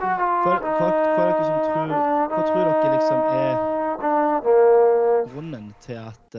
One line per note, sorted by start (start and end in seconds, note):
0.00 0.19 F#4
0.19 0.61 F4
0.61 1.88 D#4
1.89 2.29 D4
2.29 3.98 D#4
4.01 4.42 D4
4.42 5.27 A#3